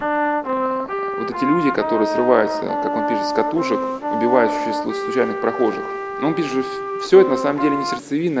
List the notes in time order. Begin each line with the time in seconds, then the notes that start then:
0.00 D4
0.44 C4
0.87 G4
1.33 F4
1.79 D#4
2.66 D4
3.57 C4
4.00 D4
4.88 G4
7.11 C4
7.56 F4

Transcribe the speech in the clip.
Э, вот эти люди, которые срываются, как он пишет, с катушек, убивают случайных прохожих. Но он пишет, все это на самом деле не сердцевина,